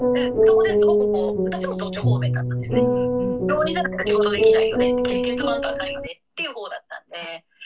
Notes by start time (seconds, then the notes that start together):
0.00 B3
0.36 A3
0.67 G#3
1.35 F#3
2.02 B2
2.72 B3
3.40 F#3
4.04 G#3
4.38 A3
4.74 B3
5.39 C#4